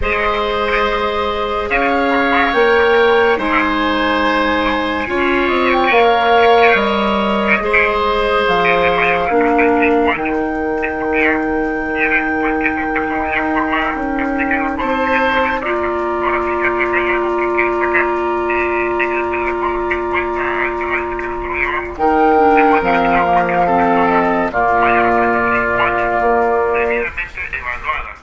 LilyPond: <<
  \new Staff \with { instrumentName = "flute" } { \time 4/4 \tempo 4 = 71 dis''2 f''4 g''4 | gis''2~ gis''8 dis''16 g''16 f''4 | dis''2 f''2 | g''1~ |
g''4. a''4 ais''4.~ | ais''1~ | ais''2 g''4 f''4~ | f''8 dis''8 d''2. | }
  \new Staff \with { instrumentName = "oboe" } { \time 4/4 c''2 cis''2 | c''2 cis''2~ | cis''4 c''2 ais'4~ | ais'1~ |
ais'4. c''4 d''4.~ | d''1~ | d''2 ais'2 | a'4 f'2. | }
  \new Staff \with { instrumentName = "clarinet" } { \time 4/4 gis'2. ais'4 | dis'2 f'4 ais'4~ | ais'4 gis'2 d'4 | dis'1~ |
dis'2~ dis'8 f'4.~ | f'1~ | f'2 dis'8 d'8 c'8 ais8 | c'4 ais2. | }
  \new Staff \with { instrumentName = "bassoon" } { \time 4/4 gis2 cis'4 ais4 | gis2 cis'8 c'8 ais4 | g4 gis4 f4 ais4 | dis2.~ dis8 dis'8~ |
dis'8 cis'4 c'4 ais4.~ | ais1~ | ais2 dis4 f4~ | f4 ais,2 ais4 | }
>>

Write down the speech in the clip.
día las empresas quieren formar a sus propios profesionales, ¿no? Y, aquellos pues que quieren gente de mayor de 35 años es porque ya quieren pues que esas personas ya formadas apliquen los conocimientos de la empresa. Ahora fíjate, acá hay algo que, que destacar. Eh, en el, de acuerdo a esta encuesta, a este análisis que nosotros llevamos, hemos determinado pues que las personas mayor a 35 años, debidamente evaluadas,